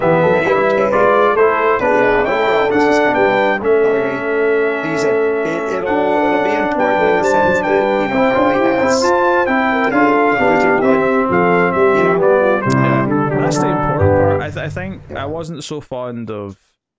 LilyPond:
<<
  \new Staff \with { instrumentName = "trumpet" } { \time 4/4 \tempo 4 = 133 e''2 d''4 c''4 | b'4 g''4 fis''4 g''4 | e''1~ | e''4 fis''2 g''4 |
a''4 g''2. | a''4 g''4 f''2 | e''4 f''4 e''4 d''4 | c''4 a'8 g'8 a'4 g'4 | }
  \new Staff \with { instrumentName = "horn" } { \time 4/4 g'8 a'8 b'2 a'4 | gis'4 a'2 b'4 | a'1~ | a'2. b'4 |
c''4 b'4 c''2~ | c''4. ais'8 a'4 g'4~ | g'4 a'4 g'4. f'8 | e'4 d'2. | }
  \new Staff \with { instrumentName = "trombone" } { \time 4/4 b4 e'4 f'4 e'4 | d'4 e'4 d'2 | cis'1~ | cis'4 d'2.~ |
d'2 e'8 f'8 g'8 e'8 | f'4 e'4 f'4 d'4 | c'2. b4 | g4. fis16 e16 fis4 b4 | }
  \new Staff \with { instrumentName = "tuba" } { \time 4/4 e8 fis8 g4 gis4 a4 | b4 cis'4 d'4 g4 | a1~ | a4 d'4 cis'4 b8 a8 |
g8 fis8 g4 c'8 d'8 e'8 c'8 | f'4 c'4 d'4 b4 | c'4 f4 g8 f8 g4 | c4 d2 g,4 | }
>>